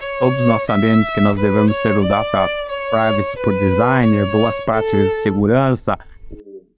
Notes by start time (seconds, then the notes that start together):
0.00 C#5
0.67 E5
1.36 B4
1.68 C#5
2.01 D5
2.68 C#5
3.36 B4
4.01 C#5
4.72 A4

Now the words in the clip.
todos nós sabemos que nós devemos ter o data privacy por designer, boas práticas de segurança,